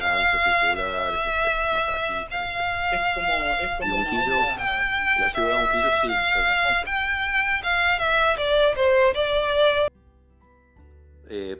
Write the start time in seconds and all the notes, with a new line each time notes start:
0.00 F5
0.75 E5
2.30 F5
3.81 A5
4.57 G5
5.33 E5
6.08 F5
6.86 G5
7.63 F5
7.99 E5
8.37 D5
8.76 C5
9.14 D5